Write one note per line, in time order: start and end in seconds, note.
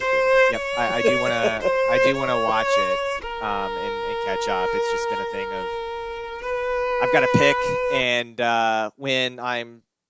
0.00 0.52 C5
0.52 1.59 C#5
1.60 2.14 C5
2.14 3.21 C#5
3.21 6.42 A#4
6.42 8.02 B4